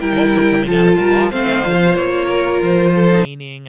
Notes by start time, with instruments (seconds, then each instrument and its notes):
0.00 cello G3, viola E4, violin A#4 G5
0.65 cello F3, viola F4, violin A4 A5
0.97 cello G3, violin A#4
1.30 cello A3, viola C4, violin C5 F5
1.63 cello F3, viola F4
1.95 cello A#3, violin C#5
2.25 violin A#4
2.62 cello F3, violin C5
2.95 violin A4
3.11 viola D#4